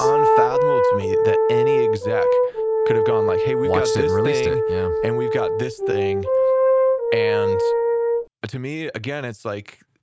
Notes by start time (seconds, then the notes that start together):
0.00 A4
0.50 B4
1.00 A4
2.01 B4
2.54 A4
5.78 G4
6.24 C5
6.98 A#4